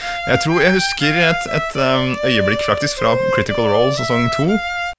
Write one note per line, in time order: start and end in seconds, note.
0.00 0.48 F5
0.48 0.98 G5
0.99 1.47 F5
1.47 1.71 E5
1.74 2.96 D5
2.96 3.46 C5
3.47 3.96 D5
3.96 4.46 E5
4.47 4.93 F5